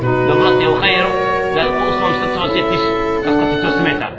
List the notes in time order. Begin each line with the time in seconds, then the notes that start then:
0.00 B2 D#4 F#4 B4
0.80 F#3 F#4 A#4 C#5
1.60 B3 B4 D5
2.39 C#4 E4 A4 E5
3.22 D4 F#5
3.58 C#4